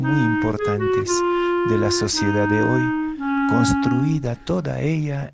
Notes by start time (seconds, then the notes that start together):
0.00 D#4
0.56 G#4
0.77 F#4
1.05 F4
2.13 D#4
3.16 C#4